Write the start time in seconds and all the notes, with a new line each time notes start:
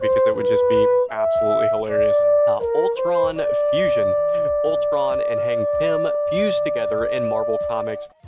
0.00 C5
0.34 B4
1.08 E5
1.88 D5
2.59 A#4
2.96 C5
3.35 D5